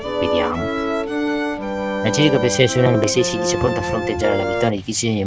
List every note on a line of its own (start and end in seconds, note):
0.00 0.55 B3
0.00 0.54 D4
0.00 0.54 G#4
0.00 0.52 D5
0.54 1.07 C#4
0.54 1.06 E4
0.54 1.58 A4
0.54 1.06 E5
1.06 2.64 D4
1.06 1.58 D4
1.06 1.58 F#5
1.58 2.62 G3
1.58 2.62 B4
1.58 3.17 G5
2.64 3.12 C4
2.64 3.13 E4
2.64 4.20 C5
3.12 4.16 F3
3.12 4.70 F4
3.12 4.20 A5
4.20 4.71 A#3
4.20 4.71 D5
4.20 4.71 F5